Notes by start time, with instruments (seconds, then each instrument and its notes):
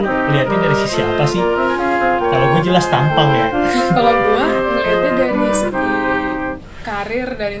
0.00 bassoon C4, clarinet D#4, oboe G4, flute D#5
0.44 bassoon G3, clarinet G4, oboe A#4
0.87 bassoon A3, clarinet F4, oboe C5
1.34 bassoon A#3, oboe A#4, flute D5
1.56 bassoon C4, flute E5
1.67 flute G#5
1.76 bassoon C#4, oboe G#4, flute F5
1.99 bassoon C4
2.19 bassoon A#3, oboe C#5, flute G5
2.65 bassoon G#3, oboe C5, flute G#5
3.08 bassoon A3, clarinet E4, flute G5
3.50 bassoon D4, clarinet F4, flute F5
3.76 bassoon C4
3.96 bassoon B3, clarinet G4, oboe D5
4.39 bassoon C4, oboe C5, flute D#5
4.63 flute D5
4.83 bassoon F3, clarinet G#4, flute D#5
5.06 clarinet F4
5.26 bassoon G3, clarinet D4, oboe B4, flute D5
5.48 clarinet D#4
5.61 clarinet F4
5.71 bassoon C3, clarinet D#4, oboe G4, flute C5